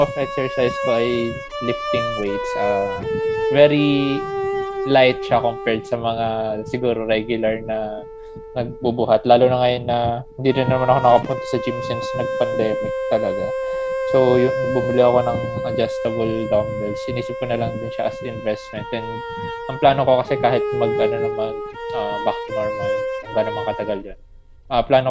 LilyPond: \new Staff \with { instrumentName = "violin" } { \time 4/4 \tempo 4 = 80 cis''2 d''4 b'4 | a'4 g'2. | a'1~ | a'2 ais'4 c''4~ |
c''1~ | c''1~ | c''4 ais'2 gis'4~ | gis'4 ais'4 c''4 ais'4 | }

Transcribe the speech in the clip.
of exercise ko ay lifting weights. ah very light siya compared sa mga siguro regular na nagbubuhat. Lalo na ngayon na hindi rin naman ako nakapunta sa gym since nag-pandemic talaga. So, yun, bumili ako ng adjustable dumbbells. Inisip ko na lang din siya as investment. And ang plano ko kasi kahit mag, ano na mag ah, back to normal, kung gano'n man katagal yun. Ah, plano